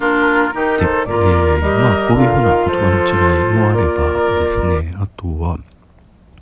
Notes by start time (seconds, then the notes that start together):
0.00 A#3 D4 F4 A#4
0.52 D#3 D#4 G4
0.79 A4 C5
1.04 A#3 F4 A#4 D5
1.60 G3 G4 D#5
2.12 D3 F4 F5
2.41 D#3
2.66 F3 A4 C5
3.72 A#3 A#4 D5